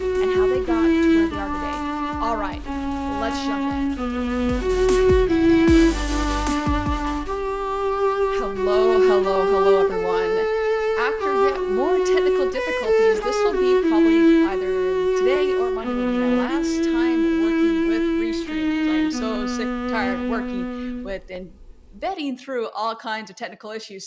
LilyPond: \new Staff \with { instrumentName = "viola" } { \time 4/4 \tempo 4 = 91 fis'4 e'4 d'2 | cis'2 b4 fis'4 | e'4 d'2 g'4~ | g'4 fis'4 g'4 a'4~ |
a'4 g'8 fis'4. b'8 a'8 | gis'8 fis'8 e'4 fis'2 | b4 e'2. | dis'4 b2. | }